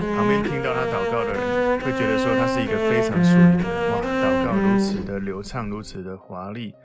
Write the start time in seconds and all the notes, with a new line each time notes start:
0.00 G#3
0.46 A#3
1.35 B3
1.81 C4
2.66 A3
3.14 F3
3.62 A#3
4.03 C4
4.50 G3